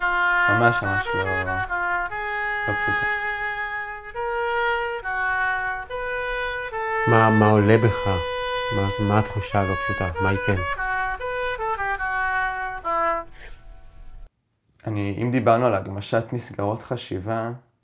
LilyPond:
\new Staff \with { instrumentName = "oboe" } { \time 4/4 \tempo 4 = 145 f'2 fis'8 ais'8 gis'8 fis'8 | f'4 gis'2.~ | gis'2 ais'2~ | ais'16 fis'2 b'4.~ b'16~ |
b'16 a'2 b'4.~ b'16~ | b'2. cis''4~ | cis''8 ais'8 b'8 cis''8 fis'4 b'4 | a'8 g'8 fis'2 e'4 | }